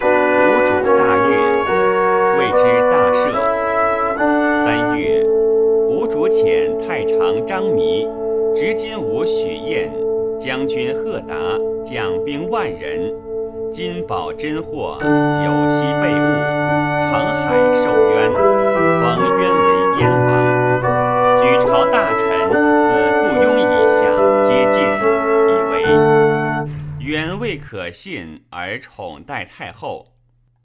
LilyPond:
<<
  \new Staff \with { instrumentName = "trumpet" } { \time 4/4 \tempo 4 = 72 b'4 cis''2 d''4 | e''4 fis''4 e''2~ | e''1~ | e''1~ |
e''2 fis''2~ | fis''2 e''4 cis''4 | b'4 d''4 e''4 fis''4~ | fis''4 e''2 fis''4 | }
  \new Staff \with { instrumentName = "horn" } { \time 4/4 fis'4. gis'8 ais'4 b'4 | a'1~ | a'1~ | a'1~ |
a'1~ | a'4 b'2 ais'4 | fis'4 b'4. a'4. | b'2 a'2 | }
  \new Staff \with { instrumentName = "trombone" } { \time 4/4 d'4 cis'4 fis'2 | e'4 d'4 cis'2~ | cis'1~ | cis'1~ |
cis'2 d'2~ | d'2 e'8 g'8 cis'4 | d'4 fis'4 e'4 d'4~ | d'2 cis'4 a4 | }
  \new Staff \with { instrumentName = "tuba" } { \time 4/4 b4 ais4 fis4 b4 | cis'4 d'4 a2~ | a1~ | a1~ |
a2 d2 | d'8 cis'8 b8 a8 g8 e8 fis4 | b,4 b4 cis'4 d'8 cis'8 | b8 a8 g4 a4 d4 | }
>>